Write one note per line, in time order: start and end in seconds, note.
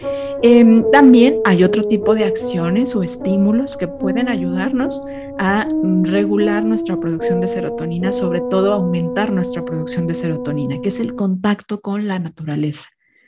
0.02 0.41 C#4
0.41 0.81 B3
0.81 1.61 A3
1.61 2.01 G#3
2.01 2.39 A3
2.39 3.19 B3
3.20 3.99 C#4
3.99 4.79 C4
4.82 5.61 C#4
5.61 6.38 D#4
6.38 7.18 E4
7.19 7.99 A#3
8.01 11.20 B3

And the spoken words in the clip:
Em, también hay otro tipo de acciones o estímulos que pueden ayudarnos a regular nuestra producción de serotonina, sobre todo aumentar nuestra producción de serotonina, que es el contacto con la naturaleza.